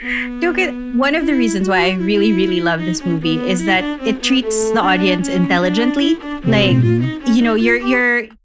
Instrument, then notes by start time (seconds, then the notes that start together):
viola
0.02 B3
1.20 E4
1.61 F#4
1.99 E4
2.77 D#4
3.00 C#4
3.22 B3
3.59 E4
3.78 D4
3.98 C4
4.21 B3
4.43 A3
4.81 D4
5.19 C#4
5.61 D4
5.99 E4
6.21 D4
6.43 C4
6.82 F4
7.00 D#4
7.21 C#4
7.38 D#4
7.59 F4
7.80 G4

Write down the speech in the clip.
At one of the reasons why I really, really love this movie is that it treats the audience intelligently. Like, Mhm. you know, you're you're